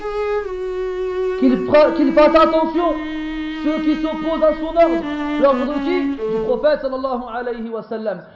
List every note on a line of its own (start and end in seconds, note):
0.00 0.44 G#4
0.44 1.82 F#4
1.83 2.73 E4
2.73 4.79 D#4
4.79 5.02 E4
5.02 5.48 D4
5.49 5.70 B3
5.70 6.16 C#4
6.17 6.63 A3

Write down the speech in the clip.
Qu'il qu fasse attention. Ceux qui s'opposent à son ordre. L'ordre de qui? Du prophète sallallahu alayhi wa sallam.